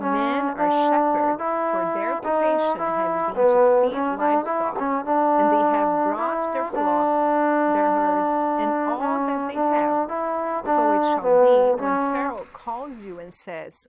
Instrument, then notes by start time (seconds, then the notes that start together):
trombone
0.00 C#4
0.56 D4
1.38 E4
2.24 D#4
2.78 E4
3.35 B3
3.92 C#4
4.19 D4
4.45 E4
4.79 C#4
5.05 D4
6.17 E4
6.75 D4
8.98 C#4
9.53 D4
10.08 E4
10.65 D4
11.21 B3
11.78 C#4